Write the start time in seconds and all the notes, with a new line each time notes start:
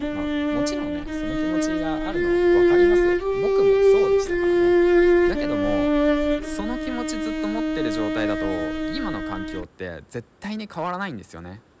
0.00 D4
1.06 D#4
2.13 F4
3.19 G4
4.27 F4
5.33 D4
6.41 D#4